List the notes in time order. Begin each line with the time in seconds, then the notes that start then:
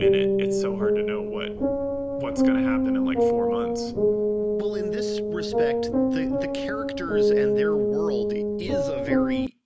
0.00 G3
0.78 G#3
1.60 C#4
2.36 C4
3.15 A#3
3.96 G#3
5.52 A#3
5.92 C4
6.29 C#4
7.08 G#3
8.68 C#4
9.09 C4